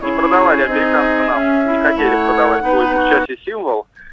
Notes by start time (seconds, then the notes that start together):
0.00 C#3 E4 G#4 C#5
0.65 C4 D#4 D#5
1.30 C#4 E5
1.65 E4
1.96 A3 C#5 F#5
2.60 B3 D#4 B4
2.95 F#4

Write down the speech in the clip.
Не продавали американцы нам, не хотели продавать свой мурчащий символ.